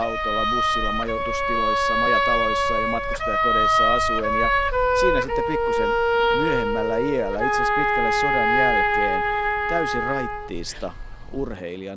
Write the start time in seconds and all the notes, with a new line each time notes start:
0.00 D#5
1.07 C#5
3.19 D#5
4.22 C#5
4.71 B4
5.27 A#4
7.38 G#4